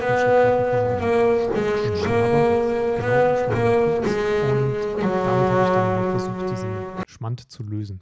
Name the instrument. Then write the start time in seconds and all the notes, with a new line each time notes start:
double bass
0.00 B3
1.00 A#3
1.55 G#3
2.05 A#3
3.01 B3
3.53 A#3
4.05 G#3
5.02 F#3